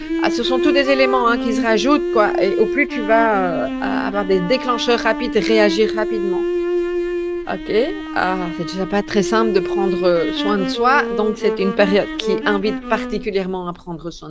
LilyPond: \new Staff \with { instrumentName = "viola" } { \time 4/4 \tempo 4 = 145 e'4 f'4 g'4 c'4 | f'2. d'4 | c'2 d'2~ | d'4 e'4 f'2~ |
f'2 dis'2~ | dis'2 f'2~ | f'8 dis'8 d'8 c'8 ais4. a8 | ais8 d'8 dis'8 a8 d'8 c'8 b4 | }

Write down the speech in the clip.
Ah, ce sont tous des éléments hein, qui se rajoutent, quoi. Et au plus tu vas avoir des déclencheurs rapides réagir rapidement. OK? Ah, c'est déjà pas très simple de prendre soin de soi. Donc, c'est une période qui invite particulièrement à prendre soin